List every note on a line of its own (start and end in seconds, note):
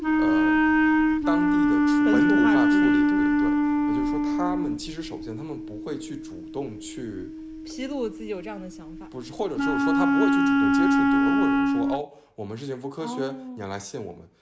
0.00 1.20 D#4
1.21 4.79 D4
4.79 9.56 D#4
9.56 11.96 C#4